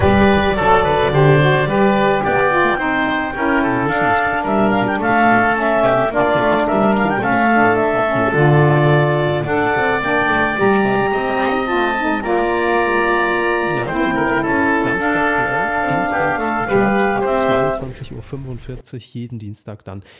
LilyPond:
<<
  \new Staff \with { instrumentName = "clarinet" } { \time 4/4 \tempo 4 = 108 d''1 | g''2. f''4 | e''8 f''16 g''16 f''4 e''4 d''4 | e''8 f''16 g''16 f''4 e''4 d''4~ |
d''4 fis''4 g''4 ais''4~ | ais''4 a''4 ais''2~ | ais''4 g''4 a''4 f''4~ | f''2. e''4 | }
  \new Staff \with { instrumentName = "oboe" } { \time 4/4 b'4 a'8 b'8 c''4 b'4 | d''4 c''4 ais'8 a'4. | ais'4 a'4. g'8 f'4 | ais'4 a'2.~ |
a'4 d''2. | dis''2 d''2~ | d''4 c''8 ais'8 a'2~ | a'4 g'8 a'8 b'4 c''4 | }
  \new Staff \with { instrumentName = "saxophone" } { \time 4/4 g'4 a'4 g'8 fis'8 g'4~ | g'8 f'8 dis'4 e'4 d'4~ | d'2 cis'4 d'4~ | d'4 cis'8 d'4 cis'8 f'4~ |
f'4 a'4 d'4 g'4~ | g'4 f'8 dis'8 f'2~ | f'4 e'2 d'4~ | d'2 g'2 | }
  \new Staff \with { instrumentName = "double bass" } { \time 4/4 g4 fis4 d4 g4 | b4 c'4 cis'4 d'4 | g4 a2 ais8 a8 | g4 a2 d4~ |
d4 d'8 c'8 ais8 a8 g4 | c'2 ais2~ | ais4 c'4 cis'4 d'4~ | d'8 c'8 b8 a8 g4 c'4 | }
>>